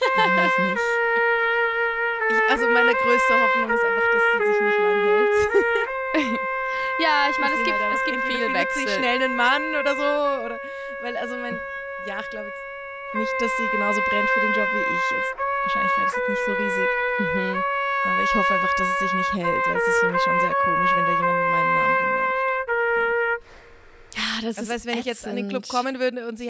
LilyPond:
\new Staff \with { instrumentName = "trumpet" } { \time 4/4 \tempo 4 = 82 c''4 ais'2 a'8 ais'8 | c''4 ais'4 gis'4. ais'8 | c''1~ | c''2 cis''2~ |
cis''2 c''2~ | c''4 cis''4 b'2 | cis''2~ cis''8 c''8 ais'8 c''8 | cis''4 c''2 ais'4 | }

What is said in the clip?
Ich weiß nicht. Ich, also meine größte Hoffnung ist einfach, dass sie sich nicht lang hält. Ja, ich meine, es gibt, halt es gibt entweder viel findet sie Wechsel. schnell einen Mann oder so. Oder, weil, also mein, ja, ich glaube jetzt nicht, dass sie genauso brennt für den Job wie ich. Also, Wahrscheinlichkeit ist jetzt nicht so riesig. Mhm. Aber ich hoffe einfach, dass es sich nicht hält, weil es ist für mich schon sehr komisch, wenn da jemand mit meinem Namen rumläuft. Ja, das Also ist weißt, wenn ich jetzt an den Club kommen würde und sie